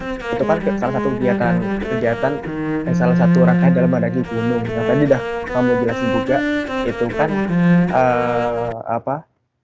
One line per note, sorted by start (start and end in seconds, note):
0.00 0.20 C4
0.20 0.40 A#3
0.41 0.61 G#3
0.62 0.82 G3
0.84 1.21 G#3
1.21 1.41 G3
1.43 1.61 F3
1.61 1.81 G3
1.83 2.03 A3
2.03 2.43 A#3
2.46 2.85 D#3
2.85 4.24 F3
4.24 4.65 A#3
4.67 5.06 A3
5.06 5.47 A#3
5.47 5.88 B3
5.89 6.27 C4
6.27 6.67 D4
6.67 6.88 C4
6.89 7.10 A#3
7.12 7.29 A3
7.29 7.48 G3
7.48 7.89 F3
7.90 8.71 A#3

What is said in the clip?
itu kan ke, salah satu kegiatan kegiatan eh, salah satu rangkaian dalam mendaki gunung yang tadi dah kamu jelasin juga itu kan uh, apa